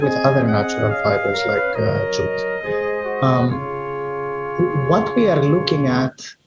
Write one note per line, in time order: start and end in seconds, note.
0.00 0.87 C4
0.00 1.31 G#4
0.00 1.34 D#5
0.00 0.43 G#5
0.47 0.90 F#5
0.87 1.74 C#4
0.87 1.74 F5
1.32 1.53 A#4
1.32 2.62 C#5
1.54 1.75 B4
1.74 2.62 F#3
1.74 2.62 A#4
1.74 3.48 D#5
2.62 3.50 G#3
2.62 3.04 G#4
2.62 3.49 C5
3.04 3.47 F#4
3.49 6.09 C#3
3.49 6.09 F4
3.49 6.09 G#4
3.49 6.09 C#5